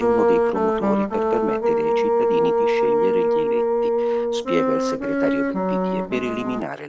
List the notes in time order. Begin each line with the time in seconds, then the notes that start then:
0.00 A#3
0.53 A3
0.80 G3
1.09 A3
1.60 A#3
4.44 C4
4.99 C#4
5.53 F#3
6.10 G#3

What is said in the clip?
uno dei promotori per permettere ai cittadini di scegliere gli eletti, spiega il segretario del PD, e per eliminare